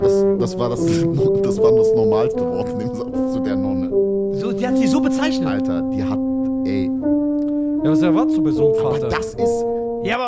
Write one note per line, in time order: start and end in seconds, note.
0.00 0.38 G3
0.38 0.77 F#3
0.78 1.17 E3
1.17 1.56 G3
1.57 2.34 A3
2.34 3.12 B3
3.12 3.90 C4
3.90 4.68 G3
4.68 7.01 C4
7.02 7.78 D4
7.78 8.55 D#4
8.55 9.33 A3
9.38 10.15 A#3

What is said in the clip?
das, das war das, das war das normalste Wort in dem Satz zu der Nonne. So, die hat sie so bezeichnet. Alter, die hat, ey. Ja, was erwartest du bei so einem Aber Vater? das ist, Ja, aber